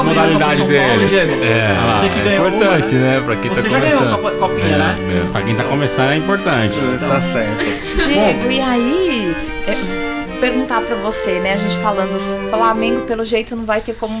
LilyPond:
<<
  \new Staff \with { instrumentName = "violin" } { \time 4/4 \tempo 4 = 146 g'4 a'4 b'4 c''4 | d''4 e''8 f''8 g''4 fis''4 | e''2 d''2~ | d''4 b'4 d''4 dis''4 |
f''2. dis''4~ | dis''2 gis''4 g''4 | f''4 dis''4 d''4 c''4 | f''4 d''2 c''4 | }
  \new Staff \with { instrumentName = "violin" } { \time 4/4 d'2 g'4 a'4 | g'2 a'2 | b'4 a'8 g'8 fis'2 | a'4 g'2. |
c''4 gis'8 c''8 ais'8 gis'8 g'4 | ais'4 c''2 ais'4~ | ais'4. a'8 ais'4 a'4 | c''2 b'4 g'4 | }
  \new Staff \with { instrumentName = "viola" } { \time 4/4 b4 d'2 e'4 | d'4 c'8 d'8 e'4. d'8~ | d'8 cis'16 b16 cis'4 a2 | d'2. c'8 d'8 |
dis'4 d'8 c'8 d'4 dis'4~ | dis'4 gis'4 dis'4. c'8 | d'4 dis'4 f'8 g'8 a'4~ | a'4 g'4. f'8 e'4 | }
  \new Staff \with { instrumentName = "cello" } { \time 4/4 g4 fis4 g4 a4 | b4 c'4 cis'4 d'4 | g4 a4 d2 | fis4 g8 a8 b4 c'8 ais8 |
gis4 f4 ais4 dis4 | g4 gis8 ais8 c'8 d'8 dis'4 | ais4 c'4 d'8 e'8 f'4 | f4 g2 c4 | }
>>